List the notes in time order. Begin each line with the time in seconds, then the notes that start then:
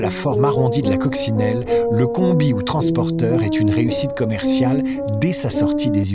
0.00 F#3
0.29 G#3
0.53 A#3
0.84 C4
1.11 C#4
1.35 B3
1.67 A#3
2.18 B3
2.79 E3
3.29 E4
3.43 D#4
3.88 C#4
4.41 C4
4.94 C#4
5.52 D4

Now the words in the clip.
la forme arrondie de la coccinelle, le combi ou transporteur est une réussite commerciale dès sa sortie des